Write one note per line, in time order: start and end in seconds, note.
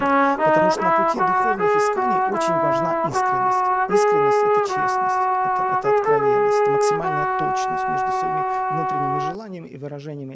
0.00 0.38 C#4
0.38 0.77 D#4
0.77 1.16 E4
1.19 1.58 F#4
1.58 1.96 G#4
1.96 2.33 F#4
2.33 3.11 E4
3.13 3.89 F#4
3.89 4.67 G#4
4.68 5.84 F#4
5.84 6.03 G#4
6.04 6.21 A4
6.21 7.00 G#4
7.03 9.35 F#4